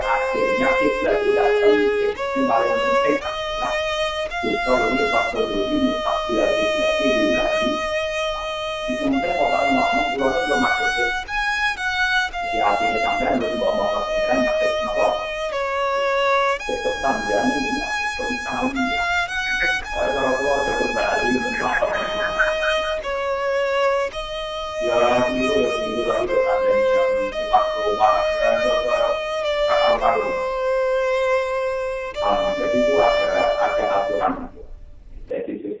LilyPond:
\new Staff \with { instrumentName = "violin" } { \time 4/4 \tempo 4 = 56 c''4 gis'4 cis''4 dis''4 | f''4 dis''2.~ | dis''8 f''4 fis''4 gis''8 fis''8 f''8~ | f''8 dis''2 cis''4 gis''8~ |
gis''4. f''8 fis''8 gis''4.~ | gis''8 dis''4 cis''4 dis''4.~ | dis''8 c''4 dis''2 d''8 | c''2 d''2 | }